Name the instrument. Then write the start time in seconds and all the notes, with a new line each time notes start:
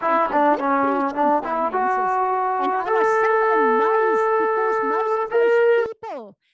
trombone
0.01 E4
0.31 D4
0.58 C#4
1.14 D4
1.44 E4
1.72 F#4
2.86 A4
5.30 A#4